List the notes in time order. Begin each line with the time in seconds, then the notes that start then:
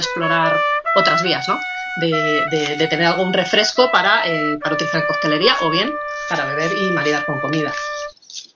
0.02 B4
0.20 C#5
0.41 D5
0.84 E5
1.23 F#5
2.11 E5
2.47 F#5
3.75 E5
4.61 D5
5.41 C#5
5.83 D5